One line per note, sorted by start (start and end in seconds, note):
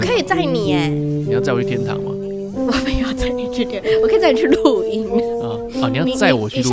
0.00 0.30 F#3
0.30 0.62 E3
0.64 1.25 D3
1.25 2.52 G3
2.55 3.17 C4
3.17 3.81 B3
3.83 5.09 A3
5.09 5.72 A#3
5.74 6.36 C4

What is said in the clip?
我可以载你哎。你要载我去天堂吗？我没有载你去天， 我可以载你去录音。啊啊！你要载我去录音？